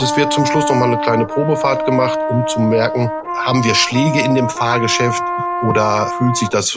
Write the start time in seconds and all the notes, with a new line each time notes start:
0.00 D4
1.28 D#4
3.24 F4
3.93 D#4
4.56 F4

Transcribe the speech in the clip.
es wird zum Schluss nochmal eine kleine Probefahrt gemacht, um zu merken, haben wir Schläge in dem Fahrgeschäft oder fühlt sich das